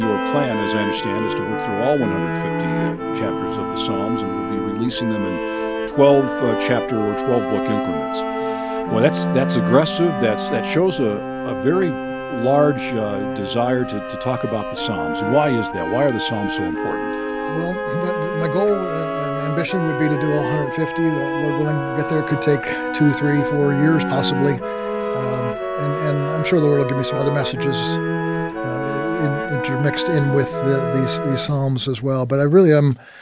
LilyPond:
<<
  \new Staff \with { instrumentName = "clarinet" } { \time 4/4 \tempo 4 = 61 c''4 b'2 a'4~ | a'4 c''4 d''4 e''4~ | e''4 d''2 c''4~ | c''2 dis''4 f''4 |
g''4 gis''2 e''4 | fis''8 gis''16 a''16 gis''4 fis''2~ | fis''4 e''2 dis''4 | gis''4 fis''2 e''4 | }
  \new Staff \with { instrumentName = "saxophone" } { \time 4/4 b'8 a'4. gis'4 e'4~ | e'4 a'4. g'4. | a'2 g'2~ | g'2. ais'4~ |
ais'4 gis'4 c''4 cis''4 | b'2 cis''4 b'4~ | b'8 ais'8 b'4 cis''4 b'8 a'8 | gis'4 cis''4 b'2 | }
  \new Staff \with { instrumentName = "clarinet" } { \time 4/4 c'8 e'8 f'8 b8 e'8 d'8 c'4~ | c'4 e'4 d'4 c'4~ | c'2 b4 c'4~ | c'2. d'4 |
dis'2 gis'2 | fis'4 e'2 dis'4 | cis'4 gis'4 fis'2 | e'2 dis'4 gis'4 | }
  \new Staff \with { instrumentName = "cello" } { \time 4/4 a4 d4 e4 a,4~ | a,4 a4 b4 c'4 | a4 f4 g4 c4~ | c2 c'4 ais4 |
dis'4 c'4 gis4 cis'4 | dis'4 e'4 ais4 b4 | fis4 gis4 ais4 b4 | e4 a4 b4 e4 | }
>>